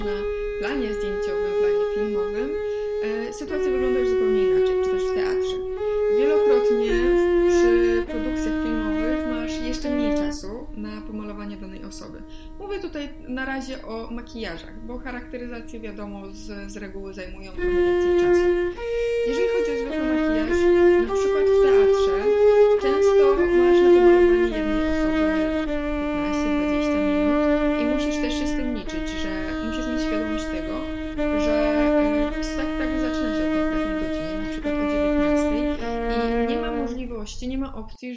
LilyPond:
\new Staff \with { instrumentName = "viola" } { \time 4/4 \tempo 4 = 52 gis'2. fis'4~ | fis'4 gis'4 f'4 dis'4~ | dis'8 d'8 dis'2.~ | dis'2.~ dis'16 f'8.~ |
f'16 ais'4 dis'8 f'8 g'4 gis'8 g'16~ | g'16 f'4 dis'4 d'4.~ d'16~ | d'4 dis'2 d'4 | dis'2 d'4 ais4 | }